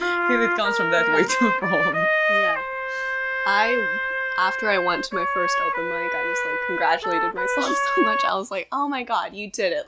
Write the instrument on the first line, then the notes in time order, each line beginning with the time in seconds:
trumpet
0.00 F4
0.64 A#4
1.28 C5
1.61 D5
1.93 D#5
2.55 C5
5.11 C#5
5.73 B4
7.02 A4
7.36 B4
7.66 C#5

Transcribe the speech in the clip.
I think it comes from that way Mm-hmm. Too, probably. Yeah. I after I went to my first open mic, I just like congratulated myself so much. I was like, "Oh my god, you did it.